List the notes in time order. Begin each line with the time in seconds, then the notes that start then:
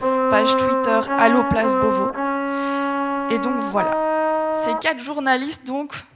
0.00 C4
1.06 C#4
1.60 C4
2.14 C#4
3.75 D#4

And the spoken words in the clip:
page Twitter Allo Place Beauvau. Et donc voilà. Ces quatre journalistes donc